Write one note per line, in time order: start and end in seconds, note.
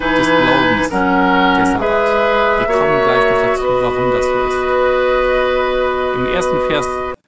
0.00 0.88 E3
0.00 0.90 D#4
0.00 0.88 B4
0.00 0.89 G#5
0.90 1.75 F#3
0.90 1.79 C#4
0.90 1.79 A#4
0.90 1.79 F#5
1.75 2.65 G#3
1.75 2.68 G#4
1.75 2.68 B4
1.75 3.56 E5
2.66 3.55 A#3
2.66 7.14 F#4
2.66 3.58 C#5
3.56 7.14 B3
3.56 7.14 D#5
3.63 7.14 B4